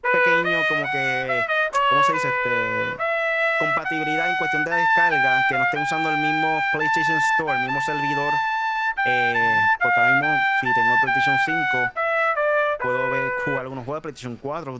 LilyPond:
\new Staff \with { instrumentName = "trumpet" } { \time 4/4 \tempo 4 = 141 b'4 dis''4 fis''4 e''8 dis''8 | cis''4 b'2 e''4~ | e''4 fis''2 a''4 | g''4 f''8 g''2~ g''8 |
a''4. g''8 a''2~ | a''4 g''4 a''4 f''4 | g''4 a''4 g''4 fis''4 | e''4 d''4 b'2 | }